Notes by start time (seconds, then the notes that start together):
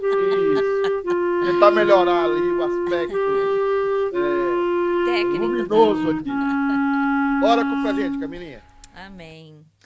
0.00 G4
1.03 F4
3.10 G4
4.11 F4
5.68 D#4
6.25 C#4